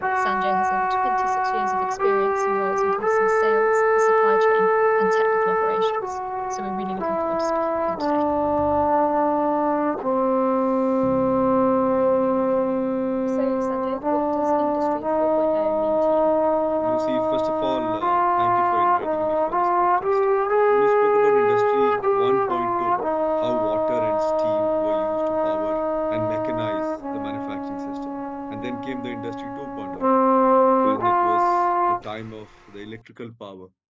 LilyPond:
\new Staff \with { instrumentName = "trombone" } { \time 4/4 \tempo 4 = 60 fis'2 g'4 a'4~ | a'2 fis'4 e'4 | d'2 c'2~ | c'2 d'4 dis'4~ |
dis'2 f'4 dis'8 f'8 | g'8 gis'4. g'8 f'8 dis'4~ | dis'2. cis'4~ | cis'2 c'4 f'4 | }